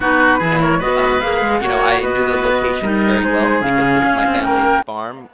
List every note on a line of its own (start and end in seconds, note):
0.00 0.39 B3
0.00 0.40 D#4
0.00 0.38 F#4
0.00 0.61 B4
0.38 0.80 E3
0.38 0.80 E4
0.38 0.58 G#4
0.61 0.78 A#4
0.61 0.81 C#5
0.78 1.21 B3
0.78 1.20 F#4
0.78 1.59 B4
0.78 1.20 D#5
1.20 1.41 A#3
1.20 1.61 G#4
1.20 1.59 F5
1.41 1.60 G#3
1.59 1.99 A#3
1.59 2.82 F#4
1.59 2.02 C#5
1.59 1.99 F#5
1.99 2.80 B3
1.99 2.82 B4
1.99 3.22 D#5
2.81 3.22 G3
2.81 3.63 D#4
2.81 3.23 A#4
3.23 3.61 G#3
3.23 4.44 G#4
3.23 3.61 C5
3.61 4.01 C#3
3.61 4.83 C#4
3.61 4.42 F5
4.03 4.23 C#4
4.26 4.43 C4
4.43 4.83 A#3
4.43 4.83 A#4
4.43 4.83 G5